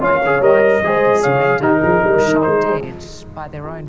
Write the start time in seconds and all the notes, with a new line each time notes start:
0.00 C#4 F4 C#5 F5
0.25 G#4
0.40 G3 A#4 D#5
0.83 G#3 G#4 C5
1.20 C#3 C#5 F5
1.59 D#3 D#4 G4 A#4
1.81 F3 G#4
2.01 G3 A#4
2.24 D#3
2.42 G#3 C5
2.64 G#4